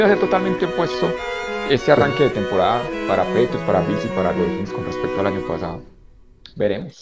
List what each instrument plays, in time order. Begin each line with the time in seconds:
0.00 cello B2, viola D#4, violin F#4 B4
0.58 cello B3, viola F#4, violin B4 D#5
1.16 cello A#3, viola G#4, violin F5
1.46 cello G#3
1.72 cello A#3, viola F#4, violin F#5
1.78 violin C#5
2.33 cello B3, violin B4 D#5
2.64 cello A#3
2.86 cello G#3, viola E4
2.92 violin E5
3.19 cello F#3, viola F#4, violin D#5
3.48 cello E3, viola G#4, violin C#5
4.06 cello F#3, viola F#4, violin A#4
4.34 viola E4
4.65 cello B2, viola D#4, violin F#4 B4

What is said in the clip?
va a ser totalmente opuesto este arranque de temporada para Patriots, para Bills y para Dolphins con respecto al año pasado. Veremos.